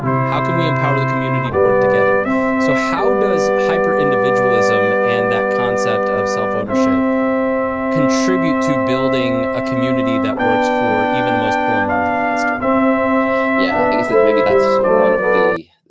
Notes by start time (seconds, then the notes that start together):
0.00 C3 E4 G4 C5
1.52 G3 B3 D5
2.24 C4 E5
2.96 G3 B3 D5
6.66 C4 E5
10.37 B3 D4 G5
11.88 F5
12.60 C4 E5
13.69 D4
13.75 B3
14.08 A3 E4 C5
14.48 G3
14.82 F#3 A3 D5
15.18 B3 A4